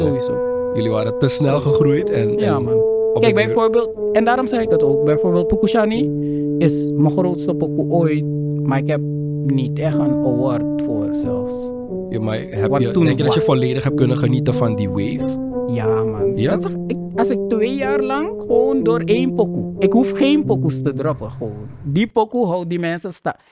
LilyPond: \new Staff \with { instrumentName = "tuba" } { \time 4/4 \tempo 4 = 91 b2~ b8 a8 gis4 | a2 gis4 a4~ | a4 d2.~ | d2. d'4~ |
d'4 b4 fis4 g4 | a4 d4 b4 c'8 b8 | a8 g8 f4 g4 gis4 | a8 e8 f4 g4 c4 | }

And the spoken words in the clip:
sowieso. Jullie waren te snel Sowieso. gegroeid en, Ja, en man. Kijk, bijvoorbeeld, en daarom zei ik het ook, bijvoorbeeld Pukushani is mijn grootste pokoe ooit, maar ik heb niet echt een award voor zelfs. Ja, maar heb wat je, toen denk je dat je volledig hebt kunnen genieten van die wave? Ja, man. Ja? Ik, als ik twee jaar lang gewoon door één pokoe. Ik hoef geen pokoes te droppen, gewoon. Die pokoe houdt die mensen staan.